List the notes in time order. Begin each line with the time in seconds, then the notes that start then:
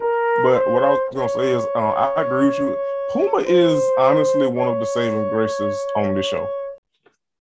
0.00 A#4
0.54 C5
1.14 C#5
3.43 C5
4.55 C#5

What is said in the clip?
But what I was gonna say is, uh, I agree with you. Puma is honestly one of the saving graces on this show.